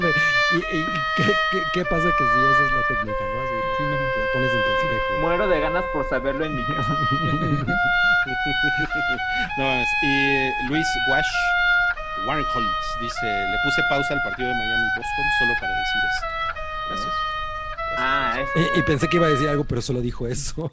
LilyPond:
\new Staff \with { instrumentName = "oboe" } { \time 4/4 \tempo 4 = 98 d''4 dis''2 d''4~ | d''4 c''2.~ | c''2~ c''8 dis''4.~ | dis''8 f''4 fis''4 f''8 fis''8 gis''8~ |
gis''4. fis''4 f''4 dis''8~ | dis''4. f''2 fis''8~ | fis''8 gis''4 fis''4 e''8 dis''4~ | dis''4 e''4 cis''4 dis''4 | }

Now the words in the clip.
me- ¿Y, y- qué, qué- qué pasa que si esa es la técnica, no? Así la, Sí, no. la pones en tu espejo. Muero de ganas por saberlo en mi casa. no mames. Y eh, Luis Wash Warnholtz dice: Le puse pausa al partido de Miami-Boston solo para decir esto. Gracias. Gracias, Ah, eso. Y, y pensé que iba a decir algo, pero solo dijo eso.